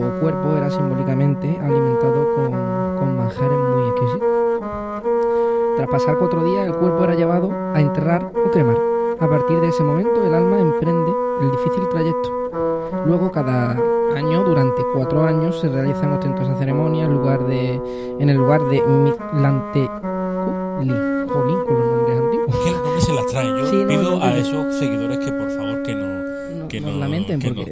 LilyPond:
\new Staff \with { instrumentName = "bassoon" } { \time 4/4 \tempo 4 = 72 fis2 ais4 fis4 | b4 ais8 gis8 ais4 b4 | e4 fis4 ais4 b4 | ais4 b2 e8 fis8 |
gis8 ais8 b4 e4 fis4 | b,2 b8 ais8 gis4 | fis4 cis'8 b8 ais4 b4 | c'4 cis'2. | }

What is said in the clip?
o cuerpo era simbólicamente alimentado con, con manjares muy exquisitos. Tras pasar cuatro días, el cuerpo era llevado a enterrar o cremar. A partir de ese momento, el alma emprende el difícil trayecto. Luego, cada año, durante cuatro años, se realizan ostentosas ceremonias en, lugar de, en el lugar de Mitlantecutli. Jolín, con los nombres antiguos. Que los nombres se las traen. Yo Sí, no, pido no, a que- esos seguidores que por favor que no No- que nos no- lamenten que porque-